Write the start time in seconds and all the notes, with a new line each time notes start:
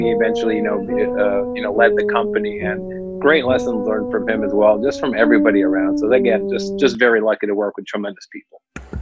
0.00 A#3
0.88 B3
1.73 G#3
2.60 F#3
3.47 B3
4.34 C#4
5.21 D4
6.08 G3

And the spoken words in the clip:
He eventually, you know, uh, you know, led the company, and great lessons learned from him as well, just from everybody around. So again, just just very lucky to work with tremendous people.